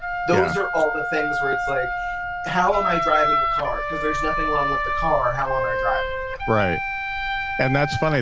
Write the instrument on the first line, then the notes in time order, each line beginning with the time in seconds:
oboe
0.00 F5
2.71 E5
3.63 D5
5.45 C5
6.38 G5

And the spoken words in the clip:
those are all the things where it's like how am i driving the car because there's nothing wrong with the car how am i driving it Right. and that's funny.